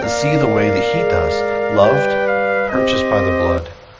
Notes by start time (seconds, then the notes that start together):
0.00 A#3 A#4 D5 F5
0.94 G#3
1.81 G3 B4 G5
2.27 F5
2.68 C4 G4 C5 D#5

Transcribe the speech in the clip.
and see the way that he does. Loved, purchased by the blood,